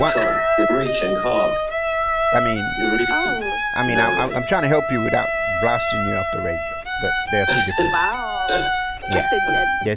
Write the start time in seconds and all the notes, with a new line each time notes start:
0.00 E5
0.85 D#5
1.70 E5
2.55 F#5
3.41 G#5
4.30 E5
6.85 F#5
7.27 G5
7.69 A5
8.13 F#5
9.02 G5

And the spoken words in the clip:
what- trying. You're reaching hard. I mean, Oh. I mean, I'm, I'm, I'm trying to help you without blasting you off the radio, but they're two different. Wow. yeah, That's intense. they're